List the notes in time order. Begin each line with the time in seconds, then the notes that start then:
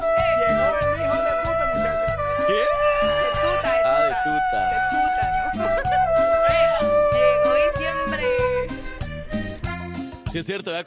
0.00 E5
0.71 D5
0.96 E5
2.17 D5
3.63 E5
4.09 F#5
5.56 E5
5.82 F#5
6.05 E5
6.78 D5
7.71 C#5
8.20 B4